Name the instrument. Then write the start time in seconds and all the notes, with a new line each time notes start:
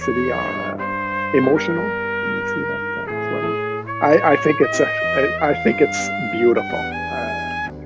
trumpet
0.00 C#5
0.78 C5
1.55 A#4
3.07 G#4
3.86 C#5
4.62 D#5
5.37 F5
6.55 F#5
6.92 G#5